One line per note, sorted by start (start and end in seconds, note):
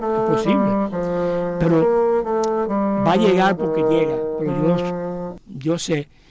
0.00 0.44 A3
0.44 0.88 G3
0.91 1.79 F3
1.79 2.23 A#3
2.23 2.67 A3
2.67 3.11 G3
3.11 3.56 F3
3.56 4.44 D#3
4.44 5.33 F3